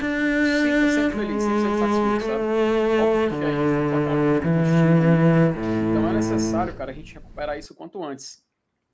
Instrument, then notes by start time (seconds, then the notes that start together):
cello
0.00 D4
1.13 G#3
2.20 A3
3.30 D3
4.43 E3
5.54 A2